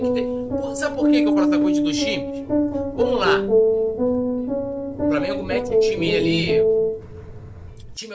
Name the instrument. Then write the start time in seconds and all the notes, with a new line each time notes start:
tuba
0.00 B3
0.50 C#4
0.98 D4
1.97 C#4
2.49 D4
2.71 C#4
2.97 B3
3.23 G3
3.48 A3
3.98 B3
4.47 C#4
4.99 D4
5.18 C#4
5.50 B3
5.70 A3
5.97 E3
6.06 G#3
6.19 E3
6.46 A3